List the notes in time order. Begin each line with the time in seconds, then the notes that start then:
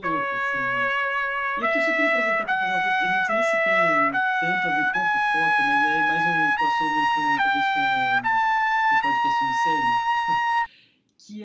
0.03 C#5
1.61 E5
2.47 F#5
3.29 E5
4.12 F#5
4.93 G#5
6.57 A#5
7.38 G5
8.23 A5
9.02 A#5